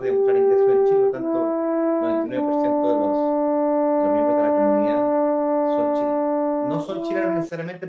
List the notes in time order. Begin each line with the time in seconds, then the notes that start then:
0.00 G4
1.14 E4
2.27 D4
6.90 E4